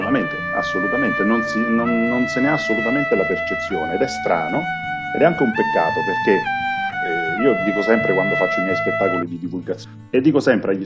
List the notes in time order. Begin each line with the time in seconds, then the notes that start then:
0.00 D5
1.85 E5
3.70 F#5
5.54 A5
6.44 G5
6.92 F#5
7.38 E5